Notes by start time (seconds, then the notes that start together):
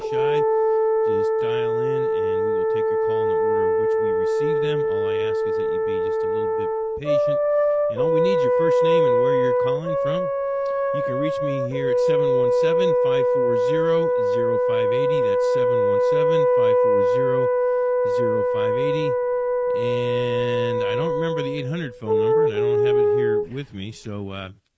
0.00 A4
7.04 D5
7.96 B4
9.83 C#5
11.71 B4
22.06 A4
22.53 G#4